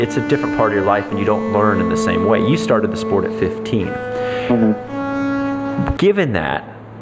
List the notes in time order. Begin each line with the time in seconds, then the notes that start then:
0.00 D4
1.10 A3
3.83 B3
4.87 C#4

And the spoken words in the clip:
it's a different part of your life and you don't learn in the same way. You started the sport at 15 mm-hmm. given that